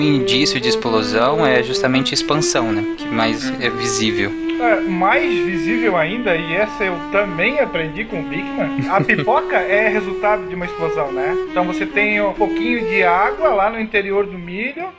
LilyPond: \new Staff \with { instrumentName = "viola" } { \time 4/4 \tempo 4 = 141 g4. a8 b4 a4 | g8 b8 e'8 f'8 e'4 d'4 | c'8 g'4 f'8 e'2 | f'4 e'4 d'2~ |
d'2. cis'4~ | cis'4 fis'2.~ | fis'4 gis'4 fis'4 dis'4 | cis'8 dis'8 e'4 a'4 gis'8 fis'8 | }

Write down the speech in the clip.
indício de explosão é justamente a expansão, né? Que mais é visível. É, mais visível ainda, e essa eu também aprendi com o Bigman, a pipoca é resultado de uma explosão, né? Então você tem um pouquinho de água lá no interior do milho,